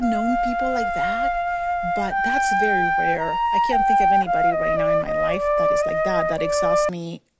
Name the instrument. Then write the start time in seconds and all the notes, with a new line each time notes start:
flute
0.00 F5
2.09 G5
3.18 A#5
3.71 G5
4.26 F5
4.52 D#5
4.77 D5
5.05 D#5
5.29 D5
5.81 D#5
6.36 D5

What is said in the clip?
known people like that, but that's very rare. I can't think of anybody right now in my life that is like that that exhausts me